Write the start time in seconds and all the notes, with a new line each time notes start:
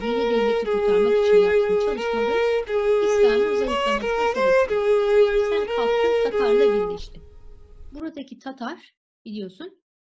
0.00 A#4
0.65 G#4
1.96 A#4
2.67 G#4
3.66 C#5
4.01 A#4
4.34 C5
4.68 G#4
5.67 A#4
6.31 G#4